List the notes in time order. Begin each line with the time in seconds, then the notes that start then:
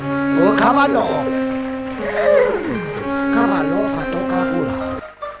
0.00 C#4
1.01 C4
1.99 G#3
3.00 C#4
3.99 C4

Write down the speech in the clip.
Oh cavallo. Cavallo fatto Kakura.